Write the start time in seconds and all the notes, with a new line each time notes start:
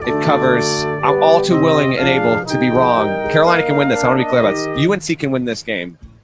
0.00 D3 A3 F#4 D5
0.98 G3 B3 G4
1.48 C3 C4 D#5
1.96 F3 D4 G#4 F5
2.45 D#3 D#4 G4 G5
2.69 F3 G#4
2.93 G3 A#4
3.22 G#3
3.44 A#3 F5
3.91 D4
4.18 D#5
4.39 D#3 G4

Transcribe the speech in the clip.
It covers. I'm all too willing and able to be wrong. Carolina can win this. I want to be clear about this. UNC can win this game.